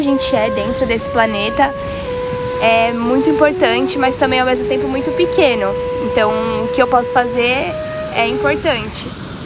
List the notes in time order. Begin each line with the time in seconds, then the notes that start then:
0.04 C5
0.98 C#5
2.04 B4
3.01 A4
3.47 F#4
3.92 B4
4.19 A4
4.48 G#4
4.91 B4
7.67 D#5
8.14 G#4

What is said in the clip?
gente é dentro desse planeta é muito importante, mas também ao mesmo tempo muito pequeno. Então, o que eu posso fazer é importante.